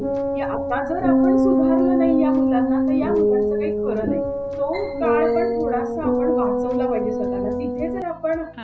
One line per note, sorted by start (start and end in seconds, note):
0.00 1.00 C#4
1.02 3.02 C4
3.02 4.02 G#3
4.06 5.01 C#4
5.01 6.01 A#3
6.03 8.02 B3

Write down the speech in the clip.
की आता जर आपण सुधारलं नाही या मुलांना तर या मुलांचं काही खरं नाही. तो काळ पण थोडासा आपण वाचवला पाहिजे स्वतःला. तिथे जर आपण